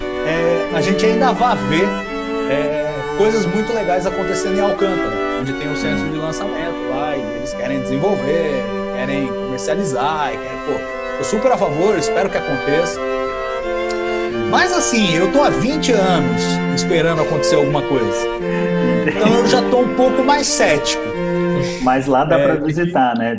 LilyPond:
<<
  \new Staff \with { instrumentName = "violin" } { \time 4/4 \tempo 4 = 88 d''2 e''2 | fis''2 e''8 d''8 e''4 | fis''4 d''2.~ | d''2. e''4~ |
e''4 f''4 g''4 e''4 | f''4 g''2 f''4~ | f''4 c''4 d''4 c''4 | ais'4 c''4 d''4 c''4 | }
  \new Staff \with { instrumentName = "violin" } { \time 4/4 fis'8 g'8 a'4 b'4 a'4~ | a'2. g'4 | fis'2. b'4~ | b'2. c''4~ |
c''2 d''4 c''4~ | c''4 d''4 c''8 g'8 a'4~ | a'4 c''4 ais'4 a'4 | g'4 f'4 ais'2 | }
  \new Staff \with { instrumentName = "viola" } { \time 4/4 d'2. cis'4 | d'2 fis'4 e'8 d'8 | cis'4 d'2 g'4~ | g'1~ |
g'4 a'4 g'2 | f'2 e'4 c'4~ | c'4 f'2~ f'8 dis'8 | d'4 c'4 d'8 dis'8 f'4 | }
  \new Staff \with { instrumentName = "cello" } { \time 4/4 b4 fis4 g4 a4 | d2 d'4 cis'8 b8 | ais4 b2 g4~ | g2. c'4 |
b4 a4 b4 c'8 ais8 | a4 ais4 c'4 f4~ | f4 a4 ais4 f4 | g4 a4 ais4 f4 | }
>>